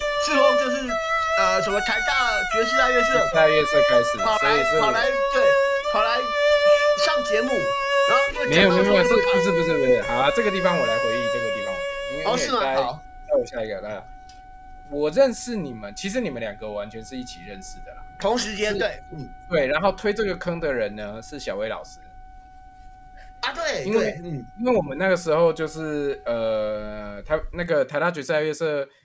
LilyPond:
\new Staff \with { instrumentName = "violin" } { \time 4/4 \tempo 4 = 72 d''4 e''4 fis''4 e''4 | d''4 e''4 cis''4 d''4~ | d''4 cis''4 b'2 | cis''2. fis''4~ |
fis''1~ | fis''1~ | fis''1~ | fis''1 | }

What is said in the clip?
之后就是呃什么台大爵士大乐社，大乐社开始跑来跑来对跑来上节目，没有没有没有是不是不是不是好啊，这个地方我来回忆，这个地方我来，因为哦是吗？好，那我下一个来。我认识你们，其实你们两个完全是一起认识的啦。同时间对，嗯，对。然后推这个坑的人呢是小薇老师。啊，对，因为嗯，因为我们那个时候就是呃，台那个台大爵士爱乐社